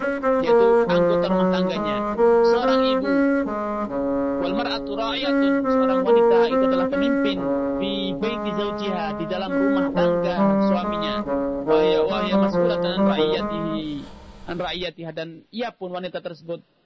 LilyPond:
\new Staff \with { instrumentName = "bassoon" } { \time 4/4 \tempo 4 = 139 cis'8 c'8 ais4 f4 fis4 | gis4 ais4 c'4 cis'4 | gis4 cis2. | cis'4 c'4 ais4 c'4 |
cis'4 cis2 gis4~ | gis2 cis'4 f4 | g4 gis4 cis4 dis4 | gis8 g8 f4 g8 dis8 gis4 | }